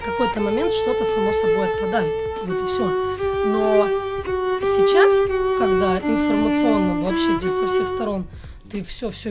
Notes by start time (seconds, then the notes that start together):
0.00 A#4
0.37 A4
2.48 F#4
3.18 G4
4.26 F#4
4.60 G4
5.29 F#4
6.01 D4
7.09 E4
7.41 F#4